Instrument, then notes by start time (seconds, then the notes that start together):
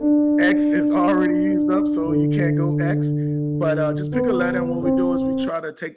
tuba
0.00 D4
2.06 D3
4.12 B3
4.82 C4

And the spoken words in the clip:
X is already used up, so you can't go X. But uh, just pick a letter, and what we do is we try to take